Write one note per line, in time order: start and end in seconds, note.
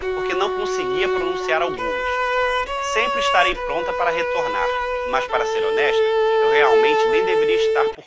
0.01 1.77 F#4
1.77 2.66 B4
2.66 3.54 C#5
3.54 5.28 B4
5.28 7.93 A4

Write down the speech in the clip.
porque não conseguia pronunciar algumas. Sempre estarei pronta para retornar, mas para ser honesta, eu realmente nem deveria estar por